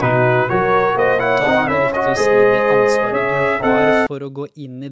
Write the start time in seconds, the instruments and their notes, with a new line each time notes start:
0.00 tuba B2, trombone D#4, horn F#4, trumpet B4
0.48 tuba F#3, trombone F#4, horn A#4, trumpet C#5
0.94 tuba A#3, horn C5, trumpet D#5
1.18 trombone E4, horn C#5, trumpet F#5
1.43 tuba C4, trombone D#4, horn D#5
1.67 tuba C#4, trombone E4, horn C#5, trumpet E5
1.93 trombone F#4, trumpet D#5
2.16 tuba G#3, trombone G#4, horn C5
3.09 tuba C#4, horn C#5, trumpet E5
3.60 tuba C4, trombone A4, horn D#5, trumpet F#5